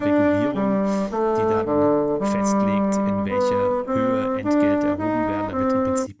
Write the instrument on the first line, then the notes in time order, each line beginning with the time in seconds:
bassoon
0.00 D4
0.54 G3
1.10 A3
1.65 D3
2.19 G3
3.28 B3
3.86 C4
4.43 D4
4.97 D#4
5.51 C4